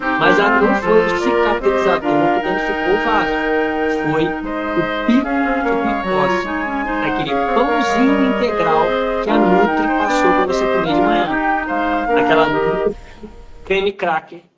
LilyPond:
<<
  \new Staff \with { instrumentName = "flute" } { \time 4/4 \tempo 4 = 149 c''2. d''4 | dis''4 f''4 g''2~ | g''2. dis''4~ | dis''4 f''2 ais''4 |
gis''4. fis''8 f''2 | dis''2. f''4 | g''2 dis''4 f''4 | g''4 f''2 dis''4 | }
  \new Staff \with { instrumentName = "oboe" } { \time 4/4 g'4 f'8 g'8 a'4 ais'4 | c''4 ais'2.~ | ais'2. c''4~ | c''4 gis'4 cis''2~ |
cis''4 c''4 cis''2~ | cis''4 c''2 ais'4~ | ais'8 c''8 d''4 c''4 ais'8 gis'8 | g'4 c''4 ais'2 | }
  \new Staff \with { instrumentName = "clarinet" } { \time 4/4 dis'8 d'8 c'4 f'2 | g'4 f'4 dis'2~ | dis'1~ | dis'4 cis'2 fis'8 f'8 |
dis'8 cis'8 dis'4 gis'4 ais'4~ | ais'4 gis'2 f'4 | dis'4 d'4 g'4 f'4 | dis'2 d'4 g'4 | }
  \new Staff \with { instrumentName = "bassoon" } { \time 4/4 c'8 ais8 a8 g8 f4 ais4 | c'4 d'4 dis'2 | dis2. gis4~ | gis4 cis'8 c'8 ais8 gis8 fis4 |
gis2 cis'8 c'8 ais8 gis8 | g4 gis8 ais8 c'4 d'4 | dis'4 b4 c'4 d'4 | dis'4 gis4 ais4 dis4 | }
>>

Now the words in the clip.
Mas não foi o cicatrizador que danificou o vaso. Foi o pico de glicose. Daquele pãozinho integral que a Nutri passou para você comer de manhã. Aquela Nutri creme cracker